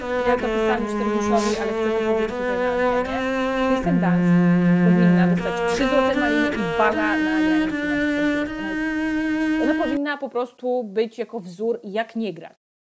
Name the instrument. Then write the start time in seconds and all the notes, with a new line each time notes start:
cello
0.00 B3
0.40 A3
0.78 G#3
1.53 A3
2.29 B3
3.05 C4
3.84 F3
5.38 A#3
5.80 C4
6.14 D4
6.55 A#3
6.92 D#4
7.70 D4
8.46 D#4